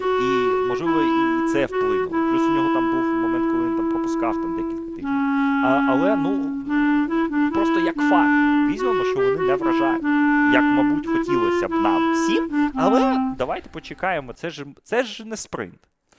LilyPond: \new Staff \with { instrumentName = "clarinet" } { \time 4/4 \tempo 4 = 144 fis'2 e'2 | fis'4 e'2.~ | e'1 | cis'1 |
d'4 e'8 d'8 e'4 d'4~ | d'4 fis'4 g'8 fis'8 e'4 | d'2~ d'8 e'8 f'4 | e'2 d'8 c'4. | }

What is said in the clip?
і можливо, і це вплинуло. Плюс у нього там був момент, коли він там пропускав там декілька тижнів. А, але ну просто як факт, візьмемо, що вони не вражають. Як, мабуть, хотілося б нам всім, але давайте почекаємо. Це ж це ж не спринт.